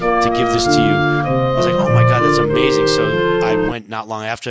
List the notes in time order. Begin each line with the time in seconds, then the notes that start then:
0.00 A#3 F4 D5
0.30 D#5
0.63 D3 F5
1.23 C3 C5 D#5
1.53 F3 A3
1.73 G3
1.85 A#2 F3 D5
2.15 D3 F4 A#4
2.48 D#3 G4 C5
3.09 F3 F4 A4
3.44 D#4